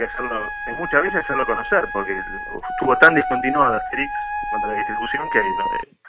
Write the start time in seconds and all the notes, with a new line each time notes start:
0.00 G#5
2.60 F#5
3.89 G#5
5.18 A#5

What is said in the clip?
que hacerlo, en muchas veces hacerlo conocer, porque estuvo tan discontinuado Asterix en cuanto a la distribución que eh,